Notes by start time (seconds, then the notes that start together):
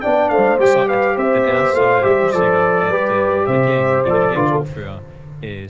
0.00 B3 D4 D5 G5
0.28 A3 C5 F5
0.58 G3 G4 G5
0.87 B4 F5
1.16 C4 C5 E5
1.45 B3
1.72 A3 F4 F5
2.02 G3 G4 E5
2.32 F3 A4 D5
2.88 G3 G4 B4
3.45 C3 C5 E5
4.04 F3 A4 D5
4.34 D3 F4 B4
4.51 A4